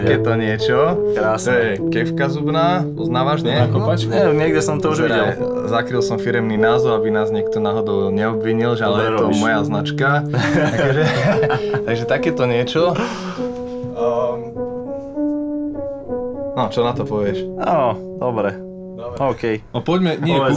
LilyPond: \new Staff \with { instrumentName = "tuba" } { \time 4/4 \tempo 4 = 101 a,4 a8 gis8 fis4 e4 | d4 e4 a,4 a8 g8 | fis4 b4 g4 a4~ | a2.~ a8 d'8 |
d4. d'8 cis'8 b8 a8 gis8 | ais8 b4 fis4 b4 ais8~ | ais8 b8 cis'8 d'4 cis'8 b8 cis'8~ | cis'8 cis8 fis2. | }